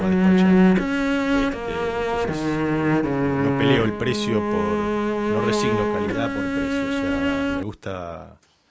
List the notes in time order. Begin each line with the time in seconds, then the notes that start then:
0.00 F#3
0.78 C#4
1.52 A#3
2.28 D#3
3.03 C#3
3.81 G#3
6.10 C#4